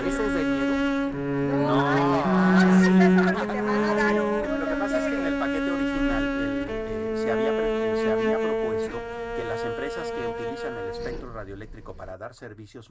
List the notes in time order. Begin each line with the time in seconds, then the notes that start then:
0.00 C#4
1.12 C#3
2.23 F#3
3.33 G#3
4.44 C#4
6.67 A3
8.89 A#3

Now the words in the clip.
eh, ¿Ese es del miedo? No, No. ay, Ah, no eso porque te van a Ah, dar sí. un Lo que un pasa es que en el paquete original el, eh, se, había eh, se había propuesto que las empresas que utilizan el espectro radioeléctrico para dar servicios